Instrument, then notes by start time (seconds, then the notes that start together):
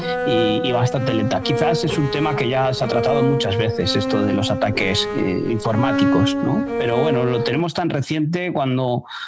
double bass
0.00 B3
0.95 C4
1.42 A#3
1.90 G#3
2.84 A#3
3.79 C4
4.78 G#3
5.71 C#4
6.67 A#3